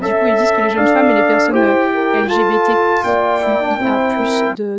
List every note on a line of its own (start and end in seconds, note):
0.00 0.76 C#4
0.00 1.52 A4
0.00 0.76 E5
0.00 0.77 E5
0.76 1.53 D4
0.76 1.51 D5
0.76 1.52 F5
1.51 2.26 E4
1.51 2.28 G4
1.51 1.89 C5
1.51 2.28 G5
1.93 2.28 A#4
2.26 3.02 F4
2.26 3.41 F4
2.26 3.04 A4
2.26 3.03 A5
3.03 3.79 A#3
3.03 3.81 D5
3.03 4.55 G5
3.41 3.60 E4
3.61 3.80 D4
3.79 4.55 C4
3.79 4.55 E4
3.79 4.16 C5
4.16 4.54 A#4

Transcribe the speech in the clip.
du coup, ils disent que les jeunes femmes et les personnes euh, LGBTQIA+, de